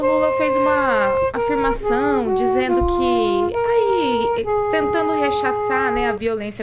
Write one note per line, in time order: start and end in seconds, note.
0.00 1.32 C5
1.33 1.77 A#4
1.80 2.22 G#4
2.22 2.64 F#4
2.64 3.51 F4
3.51 4.39 A#4
4.42 6.18 G#4